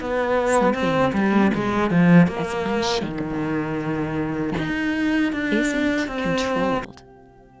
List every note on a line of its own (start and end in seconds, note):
0.00 0.74 B3
0.74 1.12 C4
1.13 1.51 G3
1.54 1.90 G#3
1.90 2.27 F3
2.27 3.02 A#3
3.02 4.54 D#3
4.57 5.32 D#4
5.32 6.07 D4
6.07 6.83 C4